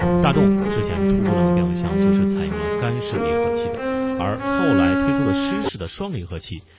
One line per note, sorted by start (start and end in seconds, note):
0.00 0.31 F3
0.31 0.63 G3
0.64 0.95 G#3
0.95 1.26 G3
1.26 1.88 F3
1.88 2.51 G3
2.51 3.14 G#3
3.16 3.77 A#3
3.77 4.39 C4
4.39 5.66 C#4